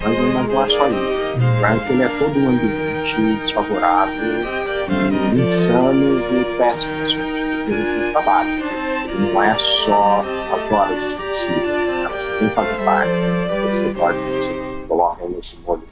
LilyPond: <<
  \new Staff \with { instrumentName = "violin" } { \time 4/4 \tempo 4 = 129 dis''4 c''8 d''8 dis''4 f''4~ | f''4 g''2. | f''8 g''2 f''8 dis''8 d''8 | dis''8 d''2 g''4.~ |
g''8 gis''4 g''4 a''4 ais''8~ | ais''2 a''2 | ais''4 a''4 g''4 f''8 e''8 | d''2 c''2 | }
  \new Staff \with { instrumentName = "violin" } { \time 4/4 c''8. ais'16 gis'4 g'4 c''4 | ais'1~ | ais'4. dis''8 d''8 c''8 ais'8 a'8~ | a'8 ais'2.~ ais'8~ |
ais'2~ ais'8 c''4 d''8~ | d''2 dis''4 d''4~ | d''2. c''4~ | c''4 b'4 g'2 | }
  \new Staff \with { instrumentName = "viola" } { \time 4/4 gis'4 dis'2. | d'4 dis'2.~ | dis'4 f'8 g'4 c'4 f'8~ | f'2~ f'8 dis'4.~ |
dis'8 f'4 dis'2 f'8~ | f'8 g'2. fis'8 | g'8 f'4. g'4 a'4~ | a'4 g'8 f'8 dis'2 | }
  \new Staff \with { instrumentName = "cello" } { \time 4/4 gis4. ais8 c'8 ais8 gis4 | ais4 dis2~ dis8 dis'8~ | dis'4 d'8 c'8 ais8 a8 g8 f8~ | f8 ais2 dis4 dis'8~ |
dis'8 d'4 dis'4 d'16 c'8. ais8 | a8 ais8 a8 g8 c'8 a8 d'4 | g'4 d'8 c'8 ais4 a8 g8 | f4 g4 c2 | }
>>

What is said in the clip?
mas não, mas não é só isso. Uhum. O crunch ele é todo um ambiente desfavorável e insano de péssimas condições de, de trabalho. Ele não é só as horas extensivas, né? elas também fazem parte, mas aí você pode, você coloca nesse molho